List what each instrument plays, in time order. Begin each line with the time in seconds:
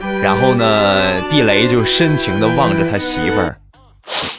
0.00 cello G3, viola G4, violin B4 G5
0.57 cello C4, violin E5 A5
1.15 cello D4, viola F#4, violin D5
1.47 violin C5
1.76 cello E4, violin B4 G5
2.34 cello E3, viola E4
2.91 cello B3, viola D#4, violin F#5
3.21 violin A4